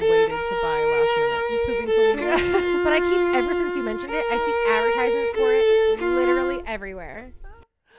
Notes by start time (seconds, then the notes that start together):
0.00 A4
0.30 A#4
1.85 A4
2.19 F4
4.07 A#4
5.34 A4
6.00 F4